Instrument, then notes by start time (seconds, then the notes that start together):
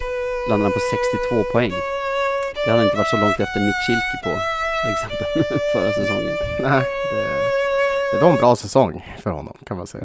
violin
0.00 B4
1.69 C#5
2.55 D5
2.95 E5
3.39 F#5
4.22 E5
5.09 D5
6.76 C#5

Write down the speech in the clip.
landade han på 62 poäng. Det hade inte varit så långt efter Nick Schilke på, till exempel, förra säsongen. Nej, det, det var en bra säsong för honom kan man säga.